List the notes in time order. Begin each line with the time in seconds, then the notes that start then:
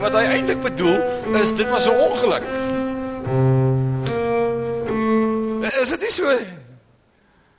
0.00 C4
0.83 B3
1.25 A3
1.61 B3
2.44 C4
3.25 C3
4.06 A#3
4.89 A3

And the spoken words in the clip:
Wat hy eintlik bedoel is dit was 'n ongeluk. is dit nie so?